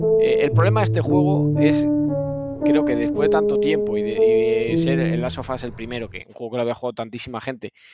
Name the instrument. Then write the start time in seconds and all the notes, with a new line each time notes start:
tuba
0.00 A3
0.51 A2
1.06 D3
1.55 D4
2.07 C#4
2.61 D4
3.14 G#3
4.15 A3
4.68 E3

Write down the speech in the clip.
eh, el problema de este juego es, creo que después de tanto tiempo y de, y de ser el Last of Us el primero, que un juego que lo había jugado tantísima gente,